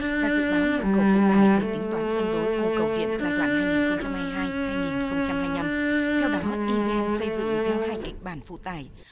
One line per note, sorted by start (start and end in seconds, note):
0.00 0.80 D4
0.82 1.61 G3
1.61 3.19 A3
3.19 3.99 D4
4.01 5.60 C#4
5.60 6.40 D4
6.42 7.20 G#3
7.20 8.00 A3